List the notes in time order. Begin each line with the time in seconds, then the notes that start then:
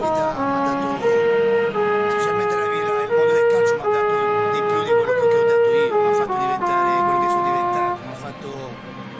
0.00 D#4
0.35 C#4
1.01 A#4
1.73 G#4
3.09 A#4
3.83 G#4
4.87 A#4
5.06 B4
5.21 A#4
5.90 G#4
6.28 F#4
6.60 F4